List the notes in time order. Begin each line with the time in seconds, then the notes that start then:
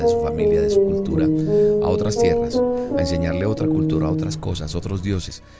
0.00 A#3
0.38 G#3
0.70 G3
1.12 D#3
1.46 G#3
2.15 A#3
2.53 B3
2.90 C#4
3.57 D#3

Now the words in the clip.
de su familia, de su cultura, a otras tierras, a enseñarle otra cultura, a otras cosas, otros dioses.